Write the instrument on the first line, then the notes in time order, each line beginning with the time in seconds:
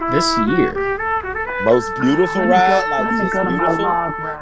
trumpet
0.00 E4
0.47 F#4
0.74 G4
0.98 A4
1.23 F#4
1.34 A4
1.45 B4
1.72 A4